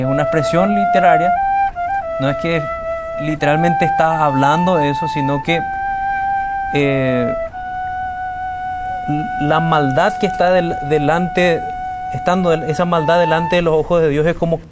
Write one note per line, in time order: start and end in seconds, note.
0.00 0.67 E5
0.67 1.35 F5
1.35 1.70 G5
1.74 1.87 F5
1.87 2.01 G5
2.01 3.37 E5
3.39 4.07 G5
4.08 5.45 A5
5.45 6.80 G5
6.80 7.48 E5
7.50 12.93 F#5
12.93 13.61 A5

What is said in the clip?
es una expresión literaria, no es que literalmente está hablando de eso, sino que eh, la maldad que está delante, estando esa maldad delante de los ojos de Dios es como